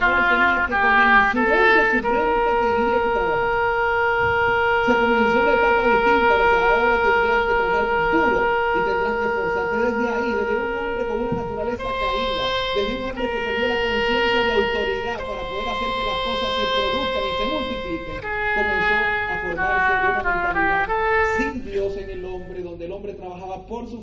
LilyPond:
\new Staff \with { instrumentName = "oboe" } { \time 4/4 \tempo 4 = 89 f'4 g'4 a'4 ais'4~ | ais'1~ | ais'1~ | ais'1~ |
ais'4. c''2 ais'8~ | ais'2~ ais'8 c''4.~ | c''2. gis'4~ | gis'4 fis'4 f'8 g'8 a'4 | }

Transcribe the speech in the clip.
ahora él tenía que con el sudor de su frente tenía que trabajar. Se comenzó una etapa distinta, ahora, ahora tendrás que trabajar duro y tendrás que esforzarte. Desde ahí, desde un hombre con una naturaleza caída, desde un hombre que perdió la conciencia de autoridad para poder hacer que las cosas se produzcan y se multipliquen, comenzó a formarse una mentalidad sin Dios en el hombre, donde el hombre trabajaba por su